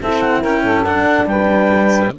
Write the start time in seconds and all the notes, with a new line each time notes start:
0.00 C4 E4 A4 E5
0.20 F#5
0.40 C#4 A#4 G5
0.63 A4
0.84 D4 F#5
1.26 G3 B4 G5